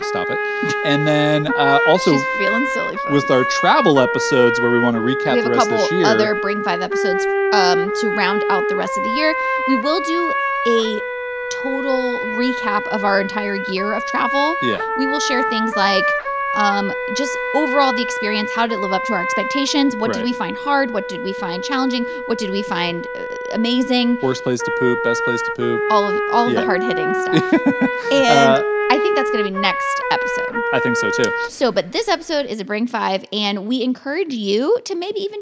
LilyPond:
\new Staff \with { instrumentName = "trumpet" } { \time 4/4 \tempo 4 = 61 gis'4. ais'8 c''4 cis''4 | ais'4 gis'2 g'4 | gis'4 c''4 cis''4 b'4~ | b'2 cis''4 a'4 |
d''8 cis''8 b'2 c''4 | b'1~ | b'4 ais'4 gis'4 fis'4 | b'8 ais'8 gis'4 cis''8 b'8 ais'4 | }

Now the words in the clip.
Stop it. And then uh, also She's feeling silly. Folks. with our travel episodes where we want to recap we have the a rest of couple this year. other Bring Five episodes um, to round out the rest of the year. We will do a total recap of our entire year of travel. Yeah. We will share things like um, just overall the experience. How did it live up to our expectations? What Right. did we find hard? What did we find challenging? What did we find uh, amazing? Worst place to poop, best place to poop. All of all of Yeah. the hard hitting stuff. and Uh, I think that's going to be next episode. I think so too. So, but this episode is a Bring Five, and we encourage you to maybe even